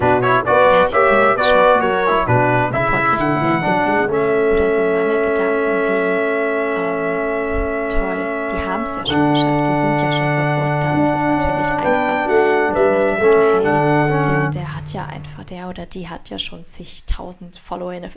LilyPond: <<
  \new Staff \with { instrumentName = "trumpet" } { \time 4/4 \tempo 4 = 132 b'8 cis''8 d''4 e''4 d''4 | cis''4 b'4 e''4 fis''4~ | fis''4 e''2.~ | e''1~ |
e''1 | fis''1~ | fis''2 g''4 fis''4 | e''2 fis''2 | }
  \new Staff \with { instrumentName = "horn" } { \time 4/4 fis'4 b'4 cis''4 b'4 | ais'4 fis'4 a'2~ | a'1~ | a'1~ |
a'1~ | a'1~ | a'2 b'4 fis'4 | b'4 a'2. | }
  \new Staff \with { instrumentName = "trombone" } { \time 4/4 d'8 e'8 fis'4 g'4 fis'4~ | fis'8 e'8 d'4 e'2 | d'4 cis'2.~ | cis'1~ |
cis'1 | d'1~ | d'1~ | d'4 cis'4 d'4 cis'4 | }
  \new Staff \with { instrumentName = "tuba" } { \time 4/4 b,4 b4 ais4 b4 | fis4 b,4 cis4 d8 e8 | fis8 gis8 a2.~ | a1~ |
a1 | d1 | d'4 cis'4 b4 a4 | g4 a4 d2 | }
>>